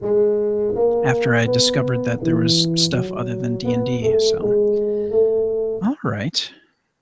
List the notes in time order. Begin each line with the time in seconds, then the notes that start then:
0.01 G#3
0.75 A#3
1.45 B3
2.22 E3
2.92 F#3
3.64 B3
4.02 A3
4.41 G#3
5.10 A3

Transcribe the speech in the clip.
After I discovered that there was stuff other than D and D, so. All right.